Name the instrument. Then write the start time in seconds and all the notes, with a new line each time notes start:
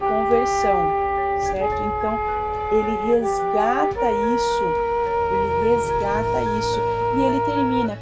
saxophone
0.00 G4
1.58 G#4
3.17 G4
3.94 A#4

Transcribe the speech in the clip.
conversão, certo? Então, ele resgata isso ele resgata isso e ele termina.